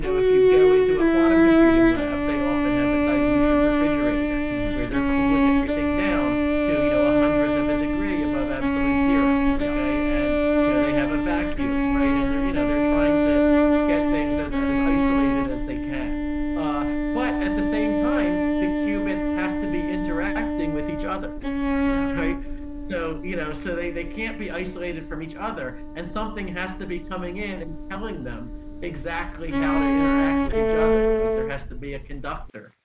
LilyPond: \new Staff \with { instrumentName = "viola" } { \time 4/4 \tempo 4 = 61 fis'4 e'4 d'2~ | d'4 cis'8. d'2~ d'16~ | d'8. cis'4 d'2 cis'16~ | cis'8. d'2 cis'4 d'16~ |
d'1~ | d'4.~ d'16 cis'4 d'4~ d'16~ | d'1~ | d'2 cis'4 a4 | }